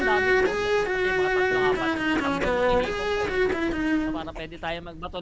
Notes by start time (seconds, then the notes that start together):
0.00 F#4
0.46 G#4
0.86 F#4
1.75 E4
1.97 D#4
2.19 C#4
2.44 B3
2.84 G#4
3.28 F#4
3.52 E4
3.72 D#4